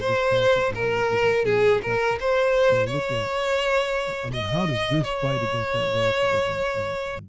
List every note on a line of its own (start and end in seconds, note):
0.00 0.72 C5
0.74 1.45 A#4
1.45 1.81 G#4
1.82 2.18 A#4
2.20 2.86 C5
2.86 4.31 C#5
4.33 5.04 D#5
5.04 7.19 C#5